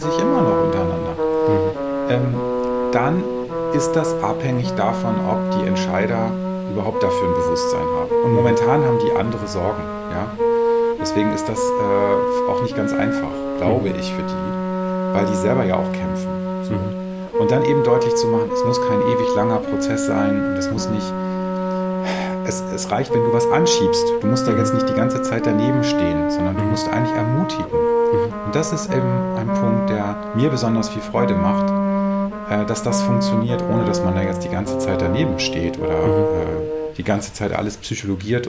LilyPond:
\new Staff \with { instrumentName = "bassoon" } { \time 4/4 \tempo 4 = 52 e4 dis8 cis8 b,4 e4 | fis2 b4 ais4 | gis4 ais8 dis'8 b4 cis'8 cis8 | fis2. ais4 |
b4 cis'4 fis2 | ais4 c'4 d'4 dis'4 | ais8 gis8 fis8 g8 gis4 g4 | gis8 g8 f4 c4 dis4 | }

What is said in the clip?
sich immer noch untereinander. Mhm. Ähm, dann ist das abhängig davon, ob die Entscheider überhaupt dafür ein Bewusstsein haben. Und mhm. momentan haben die andere Sorgen. Ja? Deswegen ist das äh, auch nicht ganz einfach, glaube mhm. ich, für die, weil die selber ja auch kämpfen. So. Und dann eben deutlich zu machen, es muss kein ewig langer Prozess sein und es muss nicht, es, es reicht, wenn du was anschiebst. Du musst da mhm. jetzt nicht die ganze Zeit daneben stehen, sondern du mhm. musst eigentlich ermutigen. Mhm. Und das ist eben ein Punkt, der mir besonders viel Freude macht, äh, dass das funktioniert, ohne dass man da jetzt die ganze Zeit daneben steht oder mhm. äh, die ganze Zeit alles psychologiert